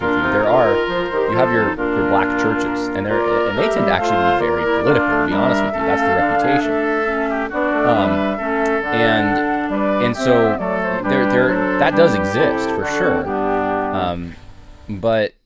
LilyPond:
<<
  \new Staff \with { instrumentName = "flute" } { \time 4/4 \tempo 4 = 136 ais'2 c''2 | ais'2. d''4 | e''4 f''4 d''2 | e''4. f''4. e''4~ |
e''4 d''4 e''2 | fis''2 d''4 e''4 | d''8 c''8 b'4 c''4 b'4 | a'2 g'2 | }
  \new Staff \with { instrumentName = "oboe" } { \time 4/4 f'4 ais'2 a'4 | f'2. ais'4~ | ais'4 c''4 ais'4 f'4 | ais'4 a'4. gis'8 a'4~ |
a'8 g'8 fis'4 b'4 a'4~ | a'2 b'4 g'4 | a'4 g'4 a'4 g'4~ | g'4 fis'4 d'2 | }
  \new Staff \with { instrumentName = "clarinet" } { \time 4/4 d'8 dis'8 f'4. g'8 f'8 dis'8 | d'2. f'4 | g'4 f'4. e'8 d'4~ | d'4 cis'4 d'2 |
cis'4 d'2 cis'4 | d'2. c'8 b8 | a4 d'2. | e'4 d'8 c'8 b2 | }
  \new Staff \with { instrumentName = "bassoon" } { \time 4/4 ais,8 c8 d8 dis8 f8 dis8 f8 f,8 | ais,2. ais4 | a8 g8 a4 ais4. a8 | g4 a4 d4 a4~ |
a4 b8 a8 g4 a4 | d2 g4 c'4 | fis4 g4 fis4 g4 | c4 d4 g,2 | }
>>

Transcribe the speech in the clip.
with you, there are you have your your black churches, and they and they tend to actually be very political. To be honest with you, that's the reputation. Um, and and so there there that does exist for sure, um, but